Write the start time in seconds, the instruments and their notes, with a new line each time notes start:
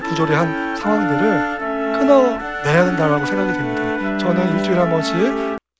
0.00 cello C#4, clarinet E4 A5, trumpet A4
0.39 clarinet G5
0.80 clarinet D4 F5, cello D4
1.59 cello A3, clarinet C#4 E5
2.39 cello D4, clarinet D4 F#5
2.78 cello C#4
3.18 cello B3, trumpet B4
3.61 cello A3
3.99 cello G3, clarinet E5
4.79 cello A3, clarinet C#4, trumpet A4
5.19 trumpet G4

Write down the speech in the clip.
부조리한 상황들을 끊어내야 된다라고 생각이 듭니다. 저는 일주일에 한 번씩